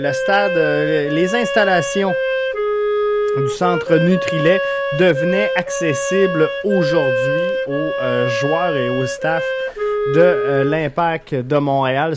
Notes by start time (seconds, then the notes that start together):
0.00 C5
1.03 C#5
2.04 C5
2.53 G#4
3.59 A#4
3.85 C5
4.10 C#5
5.12 C5
5.65 C#5
6.66 C5
7.67 C#5
9.18 C5
9.75 G#4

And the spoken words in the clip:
le stade, euh, les installations du centre Nutrilet devenaient accessibles aujourd'hui aux joueurs et au staff de l'impact de Montréal